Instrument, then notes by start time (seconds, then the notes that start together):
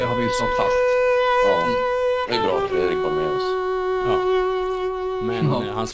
violin
0.00 B4
2.30 A4
2.51 G4
2.70 F#4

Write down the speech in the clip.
Det har vi ju diskuterat. fast. Ja, det är bra att Fredrik håller med oss. Ja. Men Ja. eh, hans